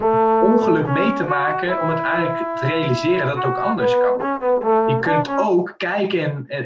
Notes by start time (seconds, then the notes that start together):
0.00 A3
0.86 C#4
1.27 F#4
1.68 E4
3.35 F#4
3.77 B3
4.21 C#4
4.40 B3
4.62 A3
5.05 D4
5.26 C#4